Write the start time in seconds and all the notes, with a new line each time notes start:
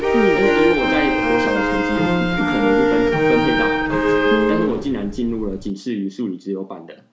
0.00 D#4 G4 A#4 G5
0.39 D4 F4
0.76 C4 D#4 C5
1.21 A#3
1.54 G#3 F5
1.97 F3
2.35 A#3 D4 A#4
3.11 D#3 D#4 G5
3.89 G#3 G#4 C5